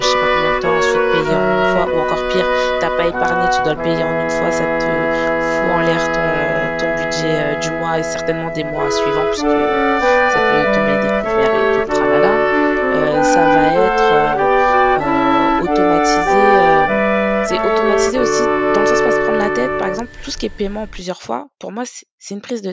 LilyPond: <<
  \new Staff \with { instrumentName = "flute" } { \time 4/4 \tempo 4 = 96 d''4 cis''4 e''4 dis''4~ | dis''4 fis''4 e''2~ | e''1~ | e''2. fis''4 |
g''8 fis''8 e''2 d''4~ | d''4 g''4 fis''4 g''4 | a''4 fis''4 g''4 e''4~ | e''4 d''2. | }
  \new Staff \with { instrumentName = "oboe" } { \time 4/4 b'4 cis''8 b'8 ais'4 b'4~ | b'4 fis'4 gis'2~ | gis'1~ | gis'2 b'4 d''4~ |
d''2 cis''4 a'4~ | a'4 b'4 c''4 d''4 | e''4 d''2. | cis''4 a'2. | }
  \new Staff \with { instrumentName = "clarinet" } { \time 4/4 fis'1~ | fis'4 b2.~ | b1~ | b2 gis'4 a'4 |
b'2 a'8 g'8 fis'4~ | fis'4 d'4 a'4 g'8 fis'8 | e'4 a'4 g'4 b'4 | a'8 g'8 fis'2. | }
  \new Staff \with { instrumentName = "bassoon" } { \time 4/4 b4 ais4 fis4 b4~ | b4 b,4 e2~ | e1~ | e2 e'4 d'8 cis'8 |
b8 a8 g4 a4 d4 | d'8 c'8 b4 a4 b4 | cis'4 d'4 b4 g4 | a4 d2. | }
>>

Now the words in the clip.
je sais pas combien de temps, ensuite payer en une fois, ou encore pire, t'as pas épargné, tu dois le payer en une fois, ça te fout en l'air ton, ton budget du mois et certainement des mois suivants puisque ça peut tomber découvert et tout le tralala. ça va être automatisé c'est automatisé aussi dans le sens pas se prendre la tête. Par exemple, tout ce qui est paiement plusieurs fois, pour moi, c'est une prise de